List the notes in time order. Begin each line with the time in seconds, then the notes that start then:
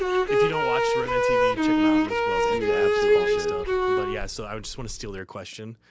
0.00 F#4
0.26 G#4
0.52 A#4
1.06 B4
1.56 D#4
2.08 A#4
2.60 G#4
3.66 F#4